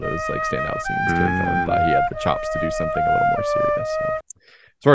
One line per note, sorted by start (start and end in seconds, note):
0.01 0.84 D#5
0.84 1.26 G5
1.26 1.45 G#5
1.45 1.66 G5
1.68 2.10 F5
2.12 2.94 D#5
2.94 3.35 F5
3.35 3.77 D5
3.77 4.19 D#5